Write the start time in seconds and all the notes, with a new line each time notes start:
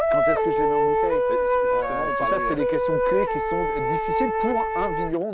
0.00 E5
0.36 A4
1.09 B4
1.82 C#5
2.58 B4
3.27 A4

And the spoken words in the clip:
Quand est-ce que je les mets en bouteille? Justement, euh, tout ça, c'est euh, des questions clés qui sont difficiles pour un vigneron